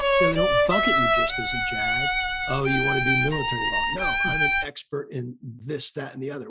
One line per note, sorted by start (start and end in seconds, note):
0.00 0.33 C#5
0.34 0.67 D5
0.70 1.29 E5
1.29 2.61 F#5
2.64 3.30 G5
3.31 3.97 A#5
3.98 4.64 G5